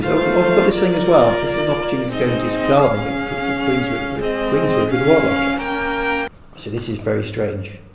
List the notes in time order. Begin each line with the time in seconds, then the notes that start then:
0.00 A3 F4 C5 F5
0.70 A#3 A#4 D5
2.08 C4 D#4 G#4 D#5
2.80 C#4 F5
4.18 G#3 C4 D#5
4.88 C#4 F5
5.57 A#3 A#4 G5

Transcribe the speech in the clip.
So, oh, we've got this thing as well. This is an opportunity to go and do some gardening at, at Queenswood, Queenswood with the Wildlife Trust. I said, this is very strange.